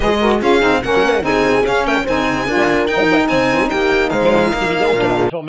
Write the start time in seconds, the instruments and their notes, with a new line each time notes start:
0.00 cello G#3, saxophone G#4, horn B4, violin D#5
0.20 saxophone F#4, horn A#4
0.39 cello C#4, saxophone F4, horn G#4, violin F5
0.60 cello C4, saxophone D#4
0.83 cello A#3, saxophone C#4, horn A#4, violin F#5
1.21 cello C4, saxophone D#4, horn G#4, violin G#5
1.64 saxophone C#4, cello C#4, violin F5
1.86 horn A#4, violin G5
2.04 cello C4, saxophone D#4, horn C5, violin G#5
2.46 cello D4, saxophone F4, horn A#4
2.87 cello D#4, saxophone D#4, violin G5
3.27 cello C4, horn C5, violin G#5
3.69 cello A#3, horn G4, violin G5
4.09 cello G#3, horn C5, violin F5
4.52 cello A#3, horn A#4
4.92 cello A#2, saxophone D4
5.14 horn G#4